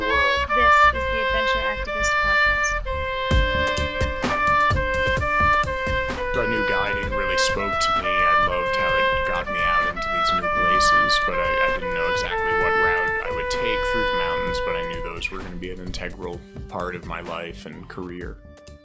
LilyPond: \new Staff \with { instrumentName = "oboe" } { \time 4/4 \tempo 4 = 127 cis''4 d''4 c''2 | d''2 c''2~ | c''4 d''4 c''4 d''4 | c''4 b'2 c''4 |
e''4 d''4 c''2 | d''4 e''4 d''2 | c''4 b'4 a'2 | b'1 | }